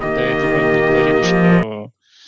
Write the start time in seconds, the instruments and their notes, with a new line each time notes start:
0.00 cello D#3, horn A#3, viola G4, trumpet D#5
1.22 cello F3